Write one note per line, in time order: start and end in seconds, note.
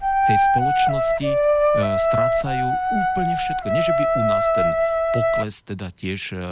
0.00 0.59 G5
0.59 0.88 F#5
0.88 1.18 E5
1.22 1.82 D5
1.82 2.42 E5
2.43 3.62 F#5
3.62 5.43 E5